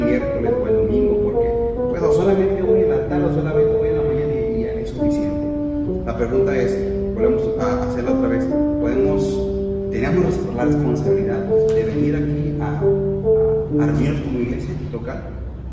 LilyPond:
\new Staff \with { instrumentName = "tuba" } { \time 4/4 \tempo 4 = 136 d'8 cis'8 b8 a8 gis4 ais4 | b8 a8 g4 a4 d4 | a2.~ a16 d'8.~ | d'4~ d'16 fis4 g4.~ g16~ |
g16 a4 b4 c'4 d'8.~ | d'16 g2.~ g8. | d4 g4 a4 d4~ | d4 g4 a4 d4 | }